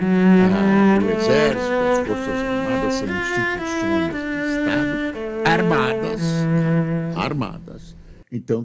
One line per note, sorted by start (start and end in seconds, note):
0.00 0.51 F#3
0.51 1.01 G3
1.01 1.52 A3
1.53 2.05 B3
2.07 3.08 C4
3.08 3.58 F4
3.58 4.10 E4
4.11 5.13 D4
5.13 6.17 A3
6.17 7.20 E3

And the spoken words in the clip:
Ah, o Exército, as Forças Armadas são instituições de Estado armadas, né? armadas. Então